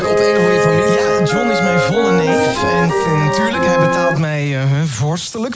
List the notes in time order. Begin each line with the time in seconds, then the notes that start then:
0.00 G#3 G#4 C5 D#5
1.28 C#4 C#5 F5
1.63 C5
1.90 A#3 C#4 A#4 F#5
2.23 C4 D#4 G5
2.55 C#4 F4 G#4 G#5
2.89 G3 G4 A#4 A#5
3.22 C#5
3.51 F3 C4 C5 G#5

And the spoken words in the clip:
u op een of andere manier familie? Ja, John is mijn volle neef. Volle En, natuurlijk, hij betaalt mij eh, vorstelijk.